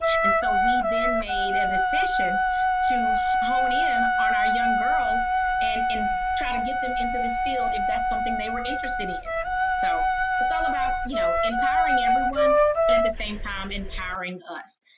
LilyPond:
\new Staff \with { instrumentName = "flute" } { \time 4/4 \tempo 4 = 146 e''4 fis''4 e''4 fis''4~ | fis''1~ | fis''1~ | fis''1~ |
fis''1~ | fis''2~ fis''8 e''8 fis''4~ | fis''2. e''4 | fis''2 d''4 e''4 | }